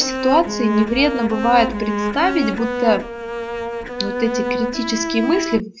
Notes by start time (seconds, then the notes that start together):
0.00 C4
0.45 G#3
0.88 A#3
1.30 C4
1.71 G#3
2.14 C#4
2.57 B3
3.00 A#3
3.87 B3
4.73 E4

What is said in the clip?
ситуации не вредно бывает представить, будто вот эти критические мысли